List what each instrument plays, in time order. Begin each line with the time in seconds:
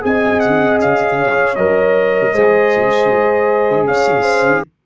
0.00 tuba C4, trombone G#4, horn D#5, trumpet G#5
0.39 trumpet F#5
0.79 tuba C#4, trumpet F5
1.19 horn C#5
1.55 tuba F#3, trombone A#4, trumpet D#5
2.33 tuba G#3, trombone G#4, horn C5
3.87 tuba C#4, horn C#5, trumpet F5
4.21 horn C5